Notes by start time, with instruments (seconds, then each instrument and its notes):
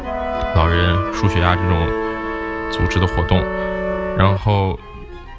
0.00 bassoon G#3, clarinet B3, oboe B4, flute E5
0.54 clarinet E4, flute D5
1.11 bassoon A3, oboe A4, flute C#5
2.22 bassoon G#3
3.30 bassoon F#3, clarinet F#4, flute D5